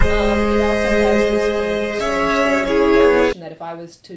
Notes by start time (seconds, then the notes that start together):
0.00 G#3 G#4 C5 D#5
1.99 C#4 C#5 E5
2.64 E4 G#4 C#5
3.01 B3